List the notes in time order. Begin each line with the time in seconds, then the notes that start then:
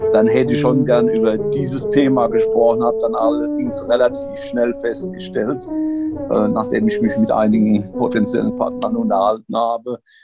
0.00 A3
0.45 D3
0.88 A3
1.37 G#3
1.56 F#3
1.81 G#3
2.30 A3
3.20 D4
3.66 C#4
3.87 B3
4.09 C#4
5.00 F#3
5.45 F#4
5.66 D#4
6.15 C#4
6.34 B3
6.81 G#3
7.05 C#4
7.51 F#3
7.93 B3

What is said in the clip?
Dann hätte ich schon gern über dieses Thema gesprochen, habe dann allerdings relativ schnell festgestellt, äh, nachdem ich mich mit einigen potenziellen Partnern unterhalten habe,